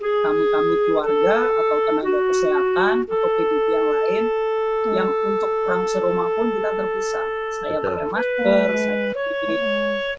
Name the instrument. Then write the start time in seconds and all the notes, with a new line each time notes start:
clarinet
0.00 G#4
1.03 A4
2.02 F#4
3.07 A4
8.15 B4
9.15 C#5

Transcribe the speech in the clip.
kami-kami keluarga atau tenaga kesehatan atau PDP yang lain Hmm. yang untuk orang serumah pun kita terpisah. Saya Betul. pakai masker, Hmm. saya pilih Hmm.